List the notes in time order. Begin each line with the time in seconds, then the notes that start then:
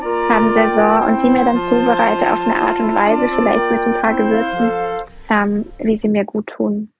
0.00 A#3 F4 D5 A#5
0.54 G5
1.00 C4 E4 C5
1.51 F3 F4 A5
2.55 F4
2.79 E4
3.03 D4 D5
3.29 C4
3.52 A#3 G5
4.03 C4 E4 C5
4.31 F5
4.52 F3 A4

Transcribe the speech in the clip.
haben Saison und die mir dann zubereite auf eine Art und Weise, vielleicht mit ein paar Gewürzen, ähm, wie sie mir gut tun.